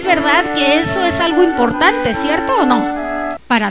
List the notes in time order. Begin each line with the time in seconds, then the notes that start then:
0.00 C#4 E4 A4 E5
0.40 D4 F#5
0.84 A3 C#4 E5
1.26 D4 F#5
1.51 C#4
1.70 B3 B4 G5
2.10 C#4 E4 A4
2.53 D4 F#5
2.93 B3 G#4 E5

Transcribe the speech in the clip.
¿verdad?, que eso es algo importante, ¿cierto o no? Para